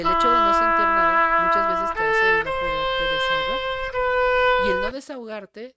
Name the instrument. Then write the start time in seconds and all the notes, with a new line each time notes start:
oboe
0.03 E4
1.95 A4
2.45 C5
3.93 B4